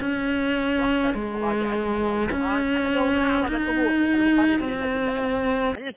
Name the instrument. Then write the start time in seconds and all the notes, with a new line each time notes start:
cello
0.00 C#4
1.14 G#3
2.31 C#4
3.47 D#4
4.59 C4